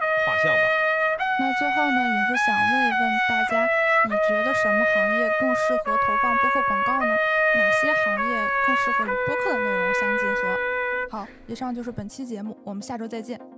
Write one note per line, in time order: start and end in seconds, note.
0.00 1.17 D#5
1.18 2.34 F#5
2.34 2.91 G#5
2.91 3.49 F#5
3.50 4.08 E5
4.10 5.85 D#5
5.85 7.00 C#5
7.00 8.17 D#5
8.17 9.04 C#5
9.06 11.10 B4